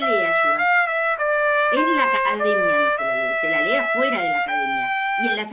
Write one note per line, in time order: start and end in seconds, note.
0.00 0.58 E5
0.58 0.86 F5
0.86 1.16 E5
1.18 1.76 D5
1.76 2.36 C5
2.39 2.98 D5
2.98 4.17 E5
4.17 4.47 F5
4.48 5.38 G5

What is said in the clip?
lee Ayuda. En la academia no se la lee, se la lee afuera de la academia. Y en las